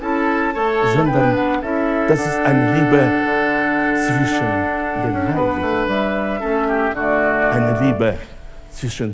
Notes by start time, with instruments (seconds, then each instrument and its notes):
0.00 bassoon C#4, clarinet E4, oboe A4, flute A5
0.53 bassoon A3, clarinet A4, oboe C#5
1.04 bassoon B3, clarinet D4, oboe B4, flute G5
1.35 flute F#5
1.61 bassoon C#4, clarinet E4, oboe A4, flute E5
2.15 bassoon D4, clarinet D4, flute F#5
3.25 bassoon D3
4.29 bassoon D4
5.12 bassoon C#4
5.33 bassoon B3, oboe B4
5.60 bassoon A3
5.87 bassoon G3, flute E5
6.40 bassoon A3, clarinet C#4, oboe A4
6.68 oboe G4
6.92 bassoon D3, clarinet A3, oboe F#4, flute D5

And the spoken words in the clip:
sondern das ist eine Liebe zwischen den Heiligen. Eine Liebe zwischen